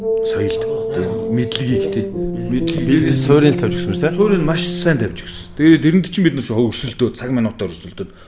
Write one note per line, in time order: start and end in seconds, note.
0.00 1.69 A3
1.70 2.12 G3
2.13 2.55 F3
2.57 2.99 E3
3.00 3.40 C3
3.40 5.09 F3